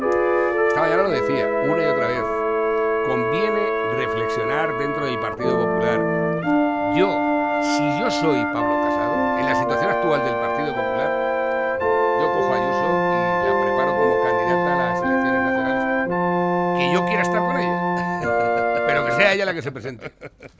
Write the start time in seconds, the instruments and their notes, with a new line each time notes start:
0.00 tuba F4, trombone G#4, horn B4, trumpet D5
0.51 horn A4, trombone A4
1.04 tuba G#3, trombone E4, horn B4, trumpet E5
2.14 tuba A3, horn A4, trumpet C#5
5.37 tuba F3, trombone A3, trumpet D5
5.90 tuba E3
6.42 trombone D4, tuba D4, trumpet F5
8.55 trombone F4, horn D5, trumpet A5
9.13 tuba C4
9.63 tuba A#3, trumpet G5
10.74 trombone E4, horn C5
11.79 tuba A3, trombone F4, trumpet A5
12.33 tuba G3
12.86 tuba F3
13.40 tuba G3
13.95 tuba A3
14.45 tuba F3
15.01 tuba C4, trumpet G5
15.56 trombone E4
16.04 tuba F3, trombone F4, trumpet A5
18.22 tuba A#3, horn D5, trumpet F5